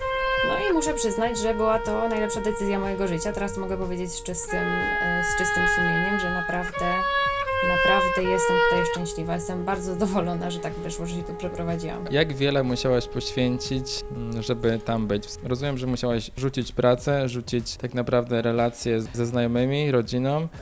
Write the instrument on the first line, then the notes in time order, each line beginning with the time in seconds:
oboe
0.00 C5
0.74 A#4
4.47 G#4
6.73 C#5
7.46 C5
8.23 A#4
8.98 G#4